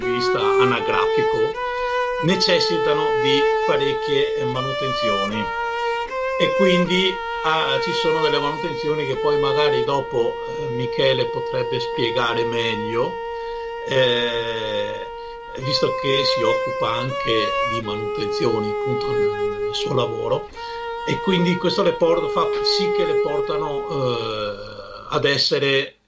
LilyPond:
\new Staff \with { instrumentName = "violin" } { \time 4/4 \tempo 4 = 79 fis'8 g'8 a'4 b'4 a'4~ | a'2 d''4 ais'4 | c''4 ais'2. | a'4 ais'2.~ |
ais'1~ | ais'8 c''2 cis''4 gis'8~ | gis'2. ais'4~ | ais'4 gis'2. | }